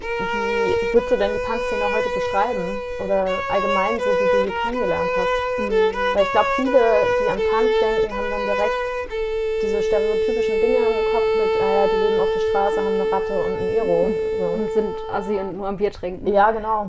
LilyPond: \new Staff \with { instrumentName = "violin" } { \time 4/4 \tempo 4 = 124 ais'2 b'2~ | b'2~ b'8. cis''4~ cis''16~ | cis''16 b'4 ais'8 b'2 a'16~ | a'16 b'8 cis''4 b'4. a'8.~ |
a'8. b'2 a'4~ a'16~ | a'1~ | a'1~ | a'1 | }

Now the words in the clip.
Wie würdest du denn die Punk-Szene heute beschreiben? Oder allgemein so, wie du sie kennengelernt hast? Mhm. Weil ich glaube, viele, die an Punk denken, haben dann direkt diese stereotypischen Dinge im Kopf mit, ah ja, die leben auf der Straße, haben eine Ratte und ein Ero. So. Und sind assi und nur am Bier trinken. Ja, genau.